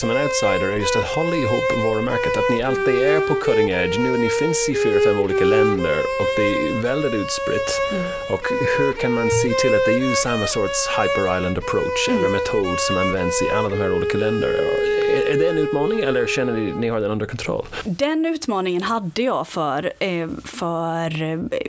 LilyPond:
\new Staff \with { instrumentName = "violin" } { \time 4/4 \tempo 4 = 114 c''4. b'8 c''2 | b'4 g'4. a'8 ais'4~ | ais'4 gis'4 g'4 c''4~ | c''4 cis''2. |
b'4 ais'4 c''4 cis''8 dis''8 | cis''2 b'2 | cis''4 b'4 gis'2~ | gis'1 | }